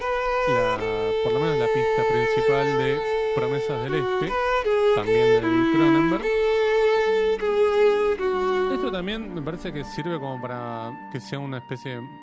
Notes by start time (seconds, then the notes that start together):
0.00 B4
0.79 A4
3.87 F#4
4.28 B4
4.64 G#4
5.05 A4
5.42 E4
6.22 A4
7.40 G#4
8.18 F#4